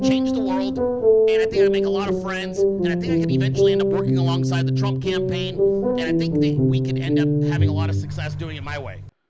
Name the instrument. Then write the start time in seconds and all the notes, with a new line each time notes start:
tuba
0.00 C4
0.77 B3
1.01 A3
1.54 G3
2.05 F#3
2.56 G3
2.78 F3
3.07 E3
3.28 C3
3.56 G3
4.05 C3
5.04 F#3
5.57 G3
5.82 B3
6.05 E3
6.31 D3
6.57 C3
7.06 D3
7.56 G2